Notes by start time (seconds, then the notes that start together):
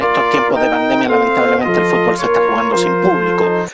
0.00 A#3 F4 A#4 D5
0.54 D#4 G5
1.06 A3 C4 C5 F5
1.61 F3 F4 A4 D#5
2.17 A#3 A#4 C#5
2.72 F3 C5
3.13 A4
3.40 D#4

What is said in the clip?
estos tiempos de pandemia lamentablemente el fútbol se está jugando sin público,